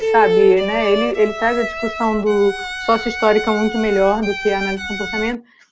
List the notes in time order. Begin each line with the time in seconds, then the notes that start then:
0.00 A4
0.57 D5
1.14 E5
2.25 F#5
4.22 G5
4.76 F#5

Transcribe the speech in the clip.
sabe, né, ele, ele traz a discussão do sócio-histórica muito melhor do que a análise de comportamento,